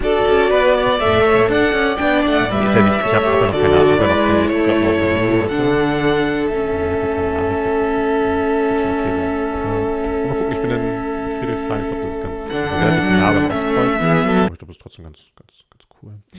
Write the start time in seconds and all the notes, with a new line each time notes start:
0.00 D4 F#4 A4 D5
0.27 C#4
0.50 B3 B4
0.74 D5
0.99 A3 A4 E5
1.25 C#5
1.48 D4 D5 F#5
1.72 C#4
1.96 B3 D4 G5
2.26 A3 F#5
2.49 G3 B4 E5
3.01 A3 A4 C#5
3.24 G4
3.51 D3 F#4 A4 D5
3.98 G#3 E4 B4
4.47 A3 A4 C#5
5.00 A2
5.48 D3 D4 F#5
6.46 A3 C#4 E5
12.49 D3 D4 F#5
12.76 E3
13.01 F#3
13.26 D3
13.49 A3 C#4 E5
13.98 E3 B3 G#4
14.23 F#3 A4